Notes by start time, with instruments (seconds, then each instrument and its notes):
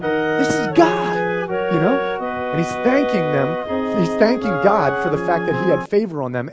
0.00 tuba D#3, trombone A#4, clarinet D#5 F#5
0.70 tuba F3, trombone G#4, clarinet C#5 G#5
1.12 clarinet B4
1.47 tuba F#3, trombone F#4, clarinet A#4 C#5
2.18 tuba B3, clarinet B4 D#5
3.65 tuba C4, trombone D#4, clarinet G#4
4.39 trombone C#4, tuba C#4, clarinet F5
4.75 clarinet F#5
5.11 tuba F3, clarinet G#5
5.50 trombone C4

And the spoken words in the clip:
This is God, you know? And he's thanking them. He's thanking God for the fact that he had favor on them.